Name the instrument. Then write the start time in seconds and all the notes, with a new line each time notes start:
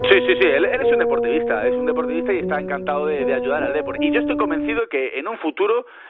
tuba
0.00 B3
0.80 A#3
1.60 B3
2.40 F#3
3.18 B3
3.59 C#4
3.96 D4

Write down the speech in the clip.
Sí, sí, sí, él, es un deportivista, es un deportivista y está encantado de, ayudar al Depor. Y yo estoy convencido que en un futuro